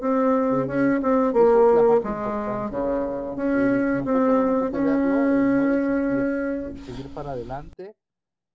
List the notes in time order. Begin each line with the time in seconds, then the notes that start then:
0.00 C4
0.67 C#4
1.02 C4
1.33 A#3
2.03 G#3
2.70 C#3
3.36 C#4
4.04 C4
4.71 C#4